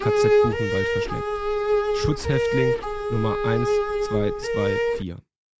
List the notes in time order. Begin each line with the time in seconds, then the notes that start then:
0.00 G#4
0.52 A#4
1.08 G#4
2.24 A#4
2.81 G#4
4.43 A#4